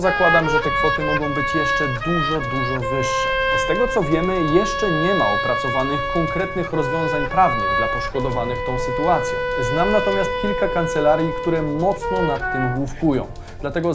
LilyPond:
\new Staff \with { instrumentName = "oboe" } { \time 4/4 \tempo 4 = 150 gis'4 ais'8 cis''4 c''8 cis''4~ | cis''4 dis''4 cis''4 c''4~ | c''2 cis''2~ | cis''1~ |
cis''8. b'4. cis''4.~ cis''16~ | cis''16 b'2.~ b'8.~ | b'1~ | b'2 ais'4 fis'4 | }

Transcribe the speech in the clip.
zakładam, że te kwoty mogą być jeszcze dużo, dużo wyższe. Z tego co wiemy, jeszcze nie ma opracowanych konkretnych rozwiązań prawnych dla poszkodowanych tą sytuacją. Znam natomiast kilka kancelarii, które mocno nad tym główkują. Dlatego